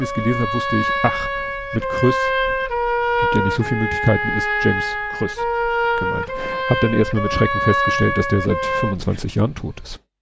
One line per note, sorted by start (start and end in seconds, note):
0.00 1.79 C#5
1.80 2.69 C5
2.69 3.59 A#4
3.59 5.36 G#4
5.36 6.26 A#4
6.28 7.14 C5
7.14 8.48 C#5
8.48 8.93 C5